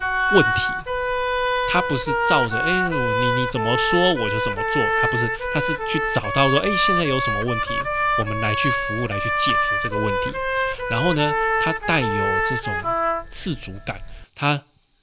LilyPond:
\new Staff \with { instrumentName = "oboe" } { \time 4/4 \tempo 4 = 145 fis'2 b'2~ | b'4 ais'4 fis'4 b'4~ | b'8 a'4. b'4 a'4~ | a'4 b'4 a'4 cis''4 |
d''4 cis''4 d''8 cis''8 d''4 | cis''2 d''2 | b'4 c''4 b'4 a'4~ | a'8 gis'8 a'4. gis'8 e'4 | }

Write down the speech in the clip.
问题，他不是照着哎，我你你怎么说我就怎么做，他不是，他是去找到说哎，现在有什么问题，我们来去服务，来去解决这个问题。然后呢，他带有这种自主感，他